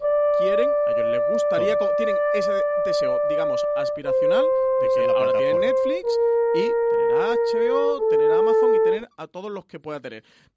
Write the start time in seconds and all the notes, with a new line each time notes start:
0.00 D5
4.03 C5
6.03 A#4
7.98 A4